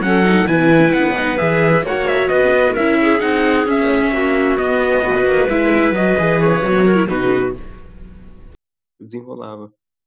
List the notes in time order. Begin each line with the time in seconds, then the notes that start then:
0.00 F#3 C#4 A4 F#5
0.24 D#4
0.46 E3 E4 B4 G#5
0.92 B3 F#5
1.17 D#4
1.37 E3 G#4 E5
1.83 A#3 F#4 C#5 F#5
2.07 E5
2.28 B3 B4 D#5
2.73 C#4 E4 A#4 E5
3.01 G#4
3.19 C4 D#4 F#5
3.65 C#4 E5
4.11 A#3 F#4
4.57 B3 D#5
5.02 F#4 B4
5.25 A#3
5.48 G#3 E4 E5
5.91 F#3 F#4 D#5
6.18 E3 G#4
6.40 C#5
6.62 F#3 F#4
6.85 A#4
6.95 E4
7.07 B2 D#4 F#4 B4